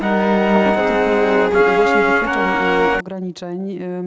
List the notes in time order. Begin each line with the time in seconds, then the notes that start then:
0.00 G3 D#4 A#4 F#5
0.75 C4 G#4
1.53 C#4 F5
2.24 A#3 A#4 F#5